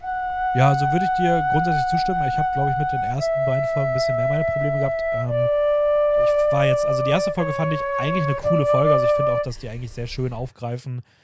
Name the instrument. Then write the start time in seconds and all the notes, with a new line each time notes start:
flute
0.00 F#5
3.18 E5
5.26 D5
7.35 C#5
8.42 D5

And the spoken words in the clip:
Ja, also würde ich dir grundsätzlich zustimmen. Ich habe, glaube ich, mit den ersten beiden Folgen ein bisschen mehr meine Probleme gehabt. Ähm, ich war jetzt, also die erste Folge fand ich eigentlich eine coole Folge. Also ich finde auch, dass die eigentlich sehr schön aufgreifen,